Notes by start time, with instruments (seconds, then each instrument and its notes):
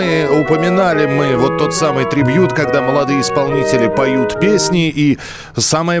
0.00 tuba C#4, trombone E4, horn G#4, trumpet E5
0.26 tuba B3
0.44 tuba A#3, trombone F#4, horn C#5
0.89 tuba G#3, trombone G#4, horn B4, trumpet D#5
1.10 tuba F#3
1.32 tuba E3, trumpet C#5
1.74 tuba F#3, trombone F#4, horn A#4
1.97 trombone E4
2.17 tuba B2, trombone D#4, horn F#4, trumpet B4
2.61 tuba B3, trombone F#4, horn B4, trumpet D#5
3.06 tuba F#3, horn A#4, trumpet C#5
3.48 tuba G3, trombone D#4, trumpet D#5
3.91 tuba G#3, trumpet B4
4.14 horn G#4
4.34 tuba D#3, trumpet A#4
4.55 horn G4